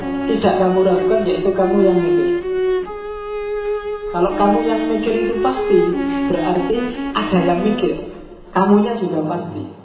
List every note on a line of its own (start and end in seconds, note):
0.00 0.41 C#4
0.41 1.61 F#4
1.61 2.42 F4
2.42 2.83 F#4
2.85 4.28 G#4
4.30 5.11 D#4
5.13 5.33 F4
5.33 5.53 F#4
5.53 5.93 G#4
5.93 6.33 C#4
6.34 6.54 D#4
6.56 6.73 C#4
6.73 6.94 B3
6.95 7.15 C#4
7.16 7.35 D#4
7.35 7.55 C#4
7.55 7.96 B3